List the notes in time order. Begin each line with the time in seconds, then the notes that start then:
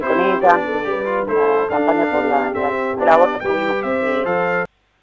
0.00 C4 E4 G4 C5
0.40 B3 D4 D5
0.65 A4
0.83 G3 G4 B4
1.05 F4
1.27 A3 E4 A4 C5
1.69 D4 F5
2.10 B3 G4
2.54 C4 E5
2.98 B3 D4 D5
3.40 G3 G4 B4 G5
3.82 C4 C5 E5
4.24 F3 A4 F5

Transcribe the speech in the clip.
y con ella. Eh, en la campaña por la legalización del aborto estuvimos... Eh,